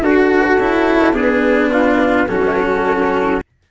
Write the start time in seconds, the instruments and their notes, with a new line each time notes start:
0.00 tuba D4, cello F#4, trumpet F#4, flute A4
0.58 tuba C#4, cello E4
1.12 tuba B3, cello D4, trumpet G#4, flute B4
1.72 trumpet F4
2.27 tuba F#3, cello C#4, trumpet F#4, flute A4